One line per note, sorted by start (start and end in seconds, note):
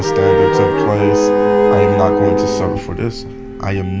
0.00 0.94 D#3
0.00 0.49 A#3
0.00 0.93 G4
0.00 0.89 A#4
0.49 0.70 B3
0.70 0.93 C#4
0.89 2.79 G#2
0.89 2.78 D#4
0.89 2.74 G#4
0.96 2.80 B3